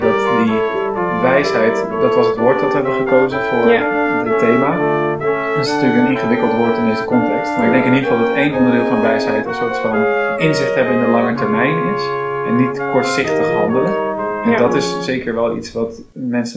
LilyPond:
<<
  \new Staff \with { instrumentName = "trumpet" } { \time 4/4 \tempo 4 = 127 d''4 cis''4 d''2 | cis''4 d''4 e''8 f''8 g''4 | f''4 e''4 d''4 e''4 | fis''4 g''2 f''4~ |
f''4 g''4 gis''2 | fis''4 f''4 dis''2 | cis''2. f''4 | dis''4 cis''4 c''4 cis''4 | }
  \new Staff \with { instrumentName = "horn" } { \time 4/4 ais'4 a'2 ais'4 | a'4 g'2 a'4~ | a'4. g'8 f'4 a'4~ | a'1 |
b'4 ais'4 gis'2 | ais'8 c''8 cis''2 c''4 | gis'1 | g'8 gis'8 ais'4 gis'2 | }
  \new Staff \with { instrumentName = "trombone" } { \time 4/4 g'8 f'8 e'4 f'4 e'4~ | e'4 d'4 c'8 d'8 e'4 | d'4 cis'4 a4 cis'4 | d'4 e'8 d'8 e'4 d'4~ |
d'4 cis'4 dis'2 | fis'4 gis'4 ais'4 gis'8. fis'16 | f'2. cis'8 c'8 | ais4 dis'2 cis'4 | }
  \new Staff \with { instrumentName = "tuba" } { \time 4/4 g4 a8 g8 f4 g4 | a4 b4 c'4 cis'4 | d'4 a4 d4 a4 | d'4 cis'2 d'4 |
gis4 ais4 c'2 | ais4 gis4 fis4 gis4 | cis1 | dis8 f8 g4 gis4 f4 | }
>>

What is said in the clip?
dat die wijsheid, dat was het woord dat we hebben gekozen voor dit thema. Dat is natuurlijk een ingewikkeld woord in deze context. Maar ik denk in ieder geval dat één onderdeel van wijsheid een soort van inzicht hebben in de lange termijn is en niet kortzichtig handelen. En dat is zeker wel iets wat mensen